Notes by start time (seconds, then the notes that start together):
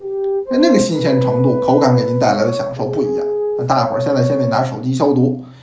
0.00 G4
0.45 C5
0.90 B4
2.29 C#5
2.76 G#4
3.69 C#5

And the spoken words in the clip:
那那个新鲜程度、口感给您带来的享受不一样。那大伙儿现在先得拿手机消毒。